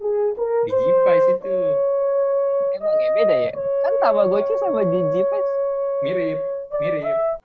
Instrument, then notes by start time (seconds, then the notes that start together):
horn
0.00 G#4
0.37 A#4
0.69 C5
1.41 C#5
2.80 D#5
3.53 C#5
6.70 D5
7.02 E5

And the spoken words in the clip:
di G-Vice itu. Emang ya beda ya? Kan Tamagotchi sama Digivice. Mirip, mirip.